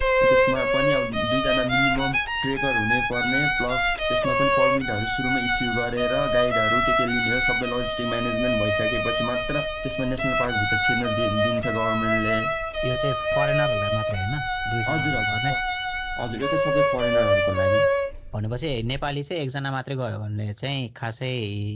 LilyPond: \new Staff \with { instrumentName = "violin" } { \time 4/4 \tempo 4 = 106 c''4 cis''4 dis''4 f''8 fis''16 gis''16 | ais''8 gis''4 fis''4 f''8 dis''8 cis''8~ | cis''8 fis''2 dis''4 e''8~ | e''8 fis''4 dis''2~ dis''8~ |
dis''2 e''8 fis''4 dis''8~ | dis''8 e''2 dis''4.~ | dis''4 fis''2.~ | fis''4 cis''4 d''4 cis''4 | }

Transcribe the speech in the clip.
त्यसमा पनि अब दुईजना मिनिमम ट्रेकर हुनै पर्ने प्लस त्यसमा पनि पर्मिटहरू सुरुमा इस्यु गरेर गाइडहरू के के लिने हो सबै लजिस्टिक म्यानेजमेन्ट भइसकेपछि मात्र त्यसमा नेसनल पार्कभित्र छिर्न दिन्छ गभर्मेन्टले। यो चाहिँ फरेनरहरूलाई मात्रै होइन? हजुर हजुर। यो चाहिँ सबै फरेनरहरूको लागि। भनेपछि नेपाली चाहिँ एकजना मात्रै गयो भने चाहिँ खासै